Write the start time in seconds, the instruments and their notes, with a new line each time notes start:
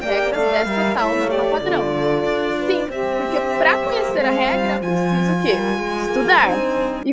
0.00 cello A#3, saxophone G4, horn D5, violin G5
0.33 cello A3, saxophone A4, violin F5
0.65 cello G3, saxophone A#4, horn E5
0.96 cello A3, saxophone E4, horn C#5, violin E5
1.28 saxophone G4, violin D5
1.60 cello D3, saxophone F4, horn A4
2.24 cello D4
2.58 horn B4
2.87 cello C4, saxophone G4, horn C5, violin E5
3.83 cello A#3
4.15 cello G#3, saxophone C4, violin F5
4.52 cello G3
4.79 cello F3, saxophone F4, violin G#5
5.46 cello G3, horn A#4
5.77 cello G#3, horn G#4
6.08 cello A#3
6.39 cello C4, saxophone D#4, horn C5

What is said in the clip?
regras dessa tal norma padrão. Sim, porque para conhecer a regra, preciso o quê? Estudar. E